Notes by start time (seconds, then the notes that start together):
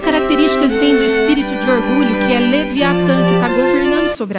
0.00 C4 G4 E5
0.69 A3 A4 F#5
1.37 G3 D4 B4 G5
2.76 F3 F4 D5 A5
3.14 G4
3.46 F4 C5
3.83 D5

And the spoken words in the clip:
características vêm do espírito de orgulho, que é Leviatã, que está governando sobre